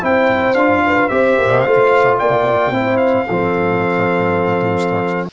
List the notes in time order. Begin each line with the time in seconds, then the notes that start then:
0.00 C4 E4 C5 G5
0.54 D4 F4 F5
0.85 B4
1.08 C4 G4 C5 E5
1.37 A#3
1.60 A3 F4 F5
2.18 A#3 D5 G5
2.70 C4 E4 C5
2.97 F5
3.26 F3 C4 A4